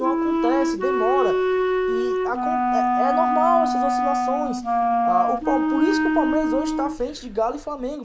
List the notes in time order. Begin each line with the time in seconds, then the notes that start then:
0.00 E4
0.77 F#4
2.31 B3
4.62 A#3
5.41 D#4